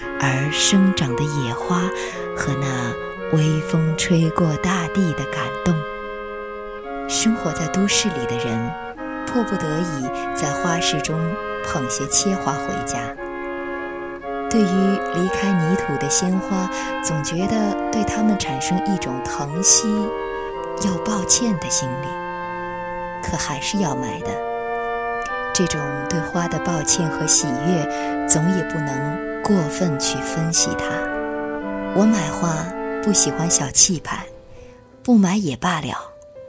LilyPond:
<<
  \new Staff \with { instrumentName = "flute" } { \time 4/4 \tempo 4 = 57 cis''2. dis''4~ | dis''2~ dis''8 f''4 fis''8~ | fis''8 gis''4 f''4 dis''4 f''8~ | f''8 cis''4 f''4 g''4 gis''8~ |
gis''8 f''4 g''8 gis''8 ais''4.~ | ais''8 a''2~ a''8 f''4 | g''2 f''4 e''4~ | e''4 d''4 e''2 | }
  \new Staff \with { instrumentName = "oboe" } { \time 4/4 gis'4 ais'8 c''8 cis''2 | c''2~ c''8 cis''4.~ | cis''8 dis''4 cis''4 c''4 cis''8~ | cis''8 gis'4 cis''2 c''8~ |
c''8 ais'2 dis''8 cis''8 c''8~ | c''2. d''4~ | d''4 c''8 ais'8 a'2~ | a'8 g'8 fis'4 b'4 a'8 g'8 | }
  \new Staff \with { instrumentName = "clarinet" } { \time 4/4 f'4. fis'8 gis'4 ais'4 | gis'2.~ gis'8 ais'8~ | ais'8 dis'4 f'8 fis'8 gis'4.~ | gis'8 f'4 gis'4 ais'4 dis'8~ |
dis'8 f'4 dis'8 f'8 g'4.~ | g'8 f'2.~ f'8~ | f'8 d'8 e'4. d'4. | cis'4 d'2 cis'4 | }
  \new Staff \with { instrumentName = "bassoon" } { \time 4/4 cis'8 c'8 ais4 f4 fis4 | gis2~ gis8 cis'8 c'8 ais8~ | ais8 c'4 cis'4 gis4 cis'8~ | cis'8 cis4 cis'8 c'8 ais4 c'8~ |
c'8 d'4 dis'4 dis4 e8~ | e8 f2 d8 ais4 | b4 c'8 cis'8 d'4 a4~ | a4 b8 a8 g4 a4 | }
>>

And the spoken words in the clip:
而生长的野花和那微风吹过大地的感动。生活在都市里的人，迫不得已在花市中捧些切花回家。对于离开泥土的鲜花，总觉得对他们产生一种疼惜又抱歉的心理。可还是要买的。这种对花的抱歉和喜悦，总也不能过分去分析它。我买花不喜欢小气派，不买也罢了。